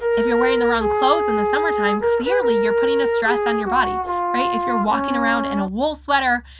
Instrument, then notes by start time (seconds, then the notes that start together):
trombone
0.00 A#4
0.80 G#4
2.01 A#4
2.25 B4
2.43 A#4
3.25 G#4
3.66 F#4
4.07 F4
4.88 C#4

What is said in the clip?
if you're wearing the wrong clothes in the summertime, clearly you're putting a stress on your body, right? If you're walking around in a wool sweater